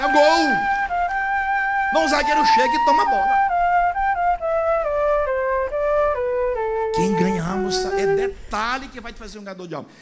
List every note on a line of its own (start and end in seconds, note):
0.00 0.88 G5
0.88 1.08 F5
1.08 2.17 G5
2.21 2.63 A5
2.63 3.06 A#5
3.06 3.49 G5
3.49 3.92 F5
3.94 4.15 G5
4.15 4.37 F5
4.40 4.84 E5
4.84 5.26 D5
5.26 5.69 C5
5.70 6.14 D5
6.14 6.54 B4
6.54 7.42 A4
7.48 7.89 F#4
7.89 8.33 G4